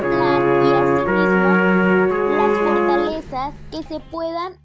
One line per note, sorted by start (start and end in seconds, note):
0.00 1.05 C#3
0.00 1.03 F4
0.00 1.06 G#4
0.00 3.10 C#5
1.03 2.08 F#3
1.03 2.59 F#4
1.03 2.10 A#4
2.08 3.12 G#3
2.08 3.13 G#4
2.60 3.12 F4